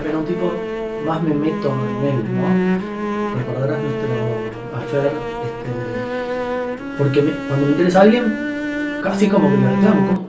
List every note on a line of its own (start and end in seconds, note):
0.00 1.12 A3
1.12 2.24 G#3
2.24 2.80 F#3
2.80 3.37 G#3
3.42 4.51 A3
4.51 5.64 A#3
5.65 6.78 B3
6.78 7.91 C#4
7.93 9.04 D4
9.04 10.16 G3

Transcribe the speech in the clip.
pena un tipo, más me meto en él, ¿no? Recordarás nuestro afer, este, porque cuando me interesa alguien, casi como que le reclamo, ¿cómo,